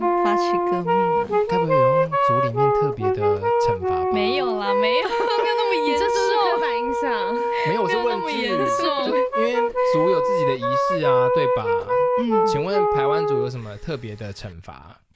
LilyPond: \new Staff \with { instrumentName = "saxophone" } { \time 4/4 \tempo 4 = 142 f'2 ais'4 gis'8 ais'8 | c''4 cis''4 gis'4 fis'8 gis'8 | ais'4 fis'2 b'4 | ais'1~ |
ais'1 | cis''4. b'8 cis''8 ais'8 b'4~ | b'4 cis''4 b'4. ais'8 | b'4 a'4 gis'2 | }